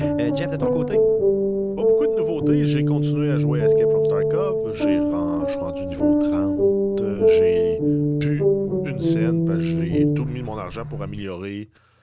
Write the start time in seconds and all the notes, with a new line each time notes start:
0.00 D4
0.28 C#4
0.60 B3
0.91 A3
1.19 G3
1.79 A3
2.40 D3
3.58 A3
4.79 D4
5.38 C#4
5.99 D4
6.57 G3
7.19 A3
7.78 D3
8.39 G3
8.70 F#3
9.00 E3
9.91 D3